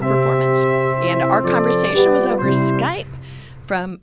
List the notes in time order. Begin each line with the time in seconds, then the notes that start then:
0.00 C3 C4 G4 E5
0.98 E4
1.42 F3 A4 D5
1.93 G3 B3 G4
2.18 F4
2.38 C3 G3 E4 C5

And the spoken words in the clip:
performance. And our conversation was over Skype from